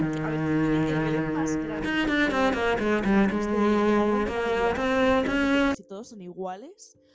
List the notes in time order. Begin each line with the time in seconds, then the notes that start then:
0.00 D#3
1.84 D#4
2.08 D4
2.31 C4
2.53 A#3
2.79 G#3
3.04 G3
3.30 G#3
4.27 A#3
4.76 C4
5.26 C#4